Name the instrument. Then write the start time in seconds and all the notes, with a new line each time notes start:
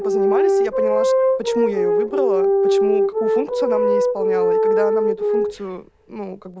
horn
0.00 G4
0.71 C5
1.43 A#4
1.72 G#4
2.10 G4
3.12 A4
3.48 B4
4.16 A4
5.18 G#4